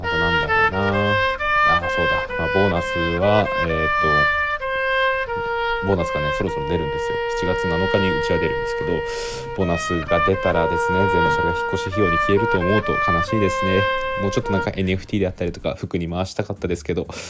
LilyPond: \new Staff \with { instrumentName = "oboe" } { \time 4/4 \tempo 4 = 131 ais'4 a'8 ais'8 c''4 d''4 | c''4 b'4 c''4 b'8 c''8 | d''2 c''4. ais'8~ | ais'4 c''4 ais'2~ |
ais'1~ | ais'4 dis''4 d''8 c''8 ais'4~ | ais'2 d''4 ais'8 c''8 | d''4 c''2~ c''8 ais'8 | }